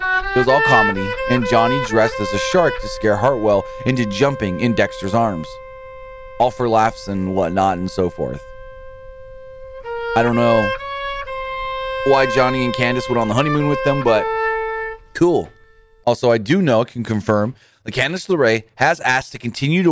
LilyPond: \new Staff \with { instrumentName = "oboe" } { \time 4/4 \tempo 4 = 128 fis'8 g'8 a'4 b'8 c''8 b'4 | a'8 c''4 b'8 c''2~ | c''1~ | c''1~ |
c''1~ | c''4 ais'4 c''4 cis''4 | c''1~ | c''8 d''8 c''4 a'2 | }